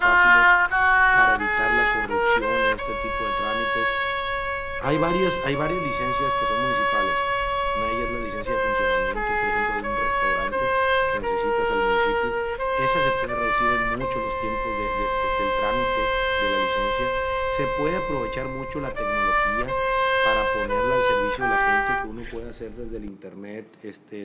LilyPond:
\new Staff \with { instrumentName = "oboe" } { \time 4/4 \tempo 4 = 87 f'4 fis'4 gis'4 ais'8 c''8 | cis''2. c''4 | cis''1~ | cis''16 c''4 gis'4 cis''4 c''8.~ |
c''16 ais'2 c''4 d''8.~ | d''16 c''2.~ c''8.~ | c''2.~ c''8 d''8~ | d''8 c''4. b'4 g'4 | }